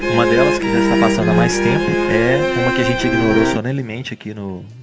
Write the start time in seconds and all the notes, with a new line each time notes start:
0.00 G#3 F4 C5 G#5
0.60 G3 E4 A#4 A#5
1.17 F3 F4 G#4 G#5
1.50 G3 A#4
1.77 G#3 C5
2.11 A#3
2.38 C4 G5
2.98 C3 E4
3.27 A#4